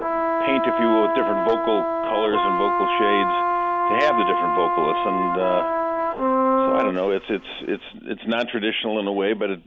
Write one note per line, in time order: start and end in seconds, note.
0.00 2.31 E4
2.33 5.39 F4
5.39 6.16 E4
6.17 6.94 C4